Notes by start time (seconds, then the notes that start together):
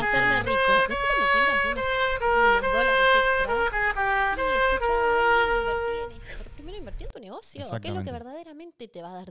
0.00 G#4
0.45 C5
0.89 C#5
1.76 C5
2.20 A#4
2.62 C5
3.48 A#4
3.72 G#4
3.95 G4
4.37 C5
4.80 A#4